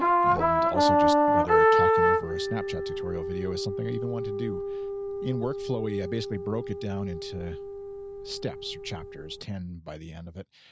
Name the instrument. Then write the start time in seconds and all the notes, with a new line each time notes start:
trombone
0.00 F4
0.39 E4
0.75 D4
1.49 A4
2.19 G4